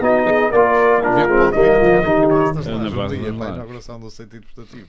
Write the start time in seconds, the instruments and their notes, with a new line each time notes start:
0.00 tuba B3, trombone D#4, horn F#4, trumpet D#5
0.25 horn G#4
0.50 tuba A#3, trombone F4, horn A#4, trumpet D5
1.02 trombone D4, horn F4, trumpet A#4
1.27 tuba G#3, trombone C4
1.51 tuba G3, trombone A#3, horn D#4, trumpet D#5
1.77 tuba F3, horn F4
2.02 tuba D#3, trombone D#4, horn G4
2.30 trumpet C#5